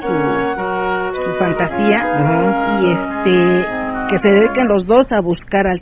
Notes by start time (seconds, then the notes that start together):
0.00 A#3 C#4 C#5 F#5
0.55 F#3 F#4 A#4
1.13 B3 B4 D#5
1.39 G#3
1.55 A#4
1.68 C#4 F4 G#4 F5
1.96 B3 D#4
2.23 A#3 C#4 A#4
2.53 G#3
2.79 F#3 D#5
3.08 G#3 G#4
3.66 G#2 C4
3.93 F#4
4.20 C#3 G#3 F4 C#5